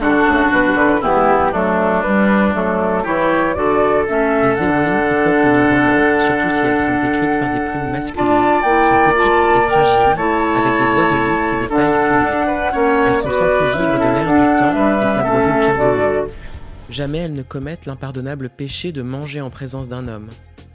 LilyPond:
<<
  \new Staff \with { instrumentName = "flute" } { \time 4/4 \tempo 4 = 118 a'4 b'4 g'4 a'4 | b'4 a'4 cis''4 d''4 | e''4 fis''2.~ | fis''1 |
a''4 g''4 a''4 g''4 | a''2. fis''4~ | fis''2 d''4 e''4 | fis''4 e''2 d''4 | }
  \new Staff \with { instrumentName = "oboe" } { \time 4/4 fis'2 e'4 d'4~ | d'2 g'4 a'4~ | a'1~ | a'1 |
d''1 | cis''2. a'4~ | a'8 b'8 cis''4 b'4. a'8~ | a'4 b'4 a'2 | }
  \new Staff \with { instrumentName = "clarinet" } { \time 4/4 d'2 b4 a4 | g4 a4 e'4 fis'4 | cis'4 d'2.~ | d'1 |
f'4 e'4 f'4 ais'4 | e'2. d'4~ | d'4 cis'4 fis'4 e'4 | d'4. cis'16 b16 cis'4 fis'4 | }
  \new Staff \with { instrumentName = "bassoon" } { \time 4/4 d8 cis8 b,8 d8 e4 fis4 | g4 fis4 e4 d4 | a4 d2.~ | d1 |
d'4 ais2. | a2. d4 | d'4 ais4 b4 cis'4 | d'4 g4 a4 d4 | }
>>